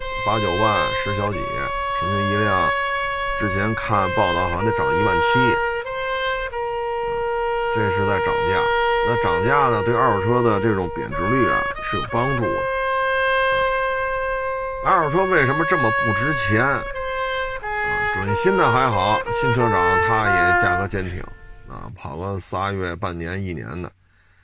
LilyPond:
\new Staff \with { instrumentName = "oboe" } { \time 4/4 \tempo 4 = 92 c''2 cis''2~ | cis''2 c''4 ais'4~ | ais'4 c''4 ais'2~ | ais'1~ |
ais'4 cis''4 dis''8 cis''8 c''4~ | c''2. cis''4~ | cis''2 c''4 gis'4 | ais'4 c''8 ais'8 a'4 f'4 | }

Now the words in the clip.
八九万十小几，平均一辆，之前看报道好像得涨一万七。啊这是在涨价，那涨价呢，对二手车的这种贬值率啊是有帮助的，啊，二手车为什么这么不值钱？啊，准新的还好，新车涨它也价格坚挺，啊，跑个仨月、半年、一年的，